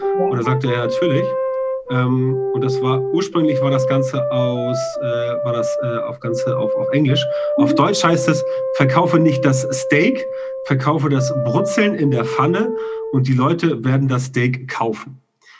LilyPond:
\new Staff \with { instrumentName = "horn" } { \time 4/4 \tempo 4 = 145 g'4 a'8 b'8 c''2~ | c''8 b'8 g'2. | c''2 d''4 e''4 | d''2. c''4~ |
c''4 d''2 c''4~ | c''1~ | c''2. d''4~ | d''4 a'2. | }